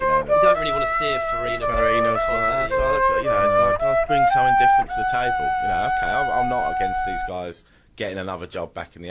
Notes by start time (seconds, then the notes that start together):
0.00 C5
0.28 D5
0.54 E5
1.60 D5
2.14 E5
2.69 C5
3.24 D5
3.78 E5
4.07 F5
4.30 G5
4.88 F#5